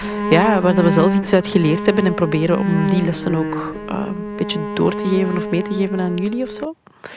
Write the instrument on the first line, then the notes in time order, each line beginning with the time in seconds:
cello
0.01 G#3
0.60 G3
1.25 G#3
2.46 G3
3.11 D#3
3.72 G#3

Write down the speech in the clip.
ja, waar dat we zelf iets uit geleerd hebben en proberen om die lessen ook eh, een beetje door te geven of mee te geven aan jullie of zo.